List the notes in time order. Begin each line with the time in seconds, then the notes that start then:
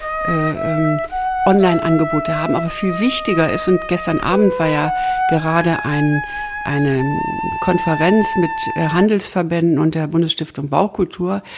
0.00 D#5
0.54 E5
1.09 F#5
1.59 E5
2.65 D#5
4.29 B4
4.82 F#5
5.35 G#5
6.97 A5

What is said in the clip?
äh, ähm, Online-Angebote haben. Aber viel wichtiger ist, und gestern Abend war ja gerade ein, eine Konferenz mit äh, Handelsverbänden und der Bundesstiftung Baukultur.